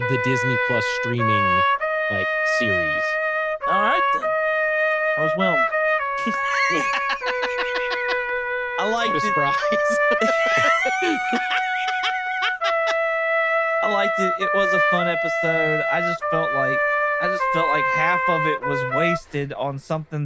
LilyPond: \new Staff \with { instrumentName = "trumpet" } { \time 4/4 \tempo 4 = 100 b'2 cis''4 dis''4~ | dis''2 cis''4 dis''4~ | dis''4 e''8 dis''8 cis''2 | b'2. cis''4 |
d''4 e''4 fis''2~ | fis''4 e''2. | d''4 e''2 d''4~ | d''4 c''2 b'8 e''8 | }